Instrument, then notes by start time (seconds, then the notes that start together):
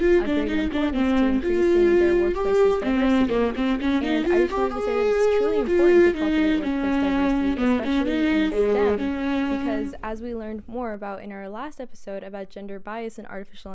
viola
0.00 F4
0.26 D4
0.47 D#4
0.72 D4
0.93 C4
1.42 F4
2.35 G4
2.83 C4
3.29 A#3
3.55 C4
3.80 C#4
4.03 D#4
4.25 F4
4.50 G4
4.71 G#4
5.66 F4
6.14 D#4
6.62 C#4
7.57 B3
7.84 C#4
8.06 D#4
8.51 G#3
8.98 C#4